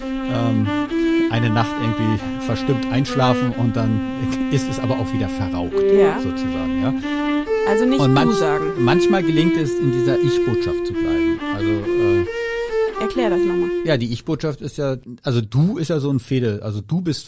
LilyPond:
\new Staff \with { instrumentName = "viola" } { \time 4/4 \tempo 4 = 137 c'4. d'8 e'4 d'4~ | d'4 c'2 b4 | c'1~ | c'4 g4 c'2 |
d'4 a'4 g'2 | f'4 e'4 f'2~ | f'4 e'4 d'8 e'8 f'4 | ais'4 a'8 g'8 f'2 | }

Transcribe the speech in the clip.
ähm, eine Nacht irgendwie verstimmt einschlafen und dann ist es aber auch wieder verraucht, Ja. sozusagen, ja. Also nicht Und du manch, sagen. manchmal gelingt es, in dieser Ich-Botschaft zu bleiben. Also äh, Erklär das nochmal. ja, die Ich-Botschaft ist ja, also du ist ja so ein Fehde, also du bist